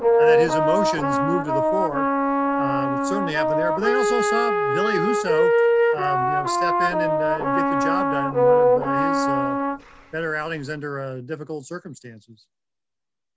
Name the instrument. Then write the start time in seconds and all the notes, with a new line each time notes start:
trombone
0.00 A#3
0.49 D#4
1.00 C#4
1.46 D#4
1.91 C#4
3.33 D#4
3.82 G#4
5.26 A#4
5.97 F#4
6.44 F4
6.92 D#4
7.42 C#4
8.33 B3
8.84 C#4